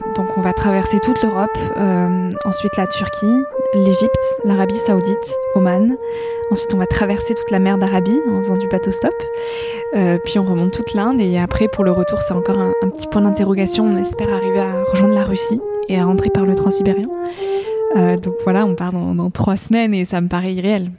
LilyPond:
\new Staff \with { instrumentName = "horn" } { \time 4/4 \tempo 4 = 102 a'1 | d''2 c''4. ais'8~ | ais'4 c''4 ais'2~ | ais'1~ |
ais'2.~ ais'8 c''8 | d''4 ais'4 dis'4 f'4 | ais'4 c''4 ais'8 gis'8 g'4~ | g'4 f'8 g'8 a'4 ais'4 | }